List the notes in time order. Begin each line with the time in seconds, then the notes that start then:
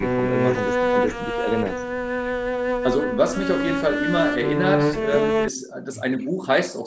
0.01 B2
0.54 B3
1.11 A#3
1.68 B3
3.33 C#4
3.84 D4
4.41 D3
4.94 A3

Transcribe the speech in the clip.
gekommen. Irgendwas, an das, an das du dich erinnerst. Also was mich auf jeden Fall immer erinnert, ähm, ist, das eine Buch heißt auch